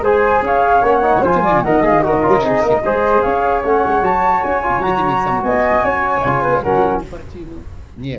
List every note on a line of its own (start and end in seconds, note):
0.00 0.40 G#3
0.00 0.83 G#4
0.00 0.43 C5
0.00 0.45 G#5
0.40 0.80 C#4
0.40 1.23 C#5
0.40 0.84 F5
0.81 1.21 A#3
0.81 1.02 C#4
0.81 1.24 F#5
1.02 1.22 D#4
1.23 1.63 F3
1.23 1.64 F4
1.23 1.43 C5
1.23 1.62 G#5
1.43 1.63 D5
1.62 2.03 D#3
1.62 1.83 A#4
1.62 2.04 D#5
1.62 1.82 F#5
1.83 2.02 G#4
1.83 2.02 F5
2.02 2.23 D#4
2.02 2.22 F#4
2.02 2.45 A#4
2.02 3.21 D#5
2.22 2.43 C#4
2.22 2.42 F4
2.43 2.62 C4
2.43 2.83 D#4
2.43 2.61 G#4
2.61 2.82 A#3
2.61 2.81 A#4
2.83 3.23 G#3
2.83 3.64 G#4
2.83 3.23 C5
3.21 3.63 C#4
3.21 5.43 C#5
3.21 3.61 F5
3.63 3.83 A3
3.63 4.02 C#4
3.63 4.04 F#5
3.85 4.01 G#3
4.01 4.41 F#3
4.01 4.62 F#4
4.01 4.43 A5
4.43 4.83 C#4
4.43 4.81 G#5
4.63 4.81 F4
4.81 5.43 F#3
4.81 6.21 F#4
4.81 5.41 A#5
5.43 5.83 B3
5.43 5.84 D#5
5.43 6.61 G#5
5.83 6.23 C#4
5.83 6.42 C#5
6.24 6.64 C#3
6.24 6.64 F4
6.42 6.62 B4
6.61 7.05 F#3
6.61 7.04 C#4
6.61 7.03 A#4
6.61 7.01 F#5